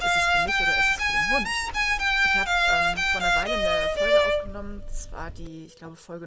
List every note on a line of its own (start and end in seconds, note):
0.00 0.47 F5
0.47 0.96 G5
0.99 1.45 G#5
1.45 1.69 A#5
1.74 1.99 G#5
1.99 2.45 G5
2.45 2.95 F5
2.96 3.20 G5
3.20 3.45 F5
3.46 3.95 D#5
3.96 4.46 D5